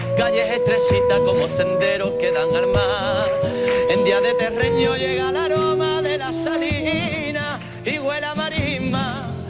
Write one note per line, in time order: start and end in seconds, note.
0.00 0.49 C#5
0.49 1.48 B4
1.48 1.98 C#5
2.00 2.99 B4
2.99 3.49 C#5
3.49 4.49 B4
4.49 4.97 A#4
4.97 6.22 F#4
6.23 6.73 E4
6.77 7.02 D#4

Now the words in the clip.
Calles estrechitas como senderos que dan al mar. En día de terreño llega el aroma de la salina y huele a marisma